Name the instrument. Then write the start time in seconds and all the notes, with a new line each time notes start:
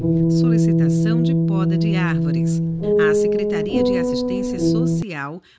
tuba
0.00 E3
2.81 G#3
3.72 B3
4.57 E3